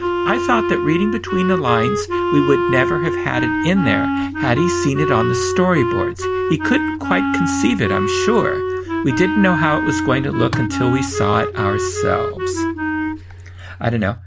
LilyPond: \new Staff \with { instrumentName = "clarinet" } { \time 4/4 \tempo 4 = 146 f'2. fis'4 | gis'4 f'2. | dis'4 cis'4. dis'8 f'4 | fis'2 f'4 fis'4 |
dis'4 cis'2 fis'4~ | fis'4. e'8 dis'2~ | dis'4 e'8 dis'8 cis'4 gis'4 | fis'4 gis'4 fis'8 e'8 dis'4 | }